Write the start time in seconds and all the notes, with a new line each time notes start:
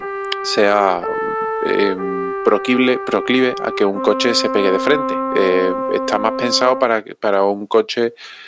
0.00 G4
1.01 A4
1.97 G4
3.92 C4